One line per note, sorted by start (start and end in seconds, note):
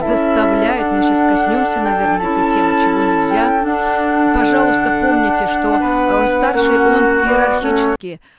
0.00 0.74 C#4
0.00 0.73 E4
0.00 5.78 A4
0.00 0.73 E5
0.73 2.18 D4
0.73 2.19 D4
0.73 1.84 F#5
1.84 2.18 G5
2.18 3.65 C#4
2.18 3.60 E4
2.18 3.26 A5
3.29 3.64 G5
3.60 6.49 D4
3.60 4.36 D4
3.60 7.25 F#5
4.36 5.08 D3
5.08 5.80 D4
5.80 6.52 B3
5.80 6.52 B4
6.52 7.24 A#3
6.52 7.25 C#4
6.52 7.96 F#4
7.24 7.61 B3
7.24 7.61 D5
7.61 7.96 A3
7.61 7.96 C#4
7.61 7.96 C#5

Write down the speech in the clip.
заставляют. Мы сейчас коснемся, наверное, этой темы, чего нельзя. Пожалуйста, помните, что старший он иерархический,